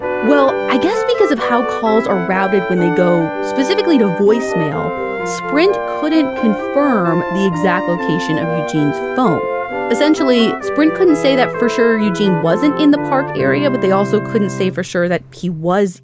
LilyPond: <<
  \new Staff \with { instrumentName = "trumpet" } { \time 4/4 \tempo 4 = 130 b'4 g''4 fis''8 e''8 d''4 | e''8 fis''8 g''4 fis''4 g''4~ | g''4~ g''16 dis''4 f''4.~ f''16~ | f''16 g''2. a''8.~ |
a''16 ais''4 a''4 g''4.~ g''16 | f''2 e''4 d''4 | e''4 c''4 b'4 a'4 | b'8 c''16 d''16 c''2. | }
  \new Staff \with { instrumentName = "horn" } { \time 4/4 fis'4 b'4 c''4 b'8 a'8 | g'8 a'8 ais'8 a'4. b'4~ | b'4~ b'16 g'4 c''8 ais'4 a'16~ | a'16 d''4 c''2~ c''8.~ |
c''16 d''4 a'8. d''4 g'4 | c''4 g'4. a'8 b'4~ | b'4. a'8 gis'4 a'8 g'8 | f'4 e'2. | }
  \new Staff \with { instrumentName = "trombone" } { \time 4/4 d'2 a'8 g'8 fis'4 | e'2 d'2~ | d'4~ d'16 dis'8 d'8 c'4 f'8.~ | f'4~ f'16 e'8 f'8 g'8 e'8 f'8.~ |
f'2. e'4 | f'4 d'4 e'8 fis'8 g'4 | gis'4 e'4. d'8 c'4 | d'4 g2. | }
  \new Staff \with { instrumentName = "tuba" } { \time 4/4 b8 a8 g4 a4 b4 | c'4 cis'4 d'4~ d'16 g8.~ | g4~ g16 c'8 ais8 a8 g8 f8.~ | f16 ais4 c'8 d'8 e'8 c'8 f'8 e'16~ |
e'16 d'4 c'4 ais4~ ais16 b8 | a4 b4 c'4 g8 f8 | e4 a4 e4 f4 | d4 c2. | }
>>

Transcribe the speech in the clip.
Well, I guess because of how calls are routed when they go specifically to voicemail, Sprint couldn't confirm the exact location of Eugene's phone. Essentially, Sprint couldn't say that for sure Eugene wasn't in the park area, but they also couldn't say for sure that he was